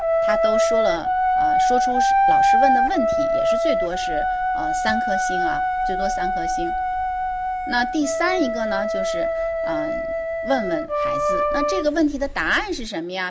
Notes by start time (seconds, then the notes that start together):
0.00 E5
1.01 F#5
1.92 G5
2.92 E5
3.89 F#5
7.99 E5
10.88 D5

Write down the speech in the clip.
他都说了啊，说出是老师问的问题，也是最多是呃三颗星啊，最多三颗星。那第三一个呢，就是嗯。问问孩子，那这个问题的答案是什么呀？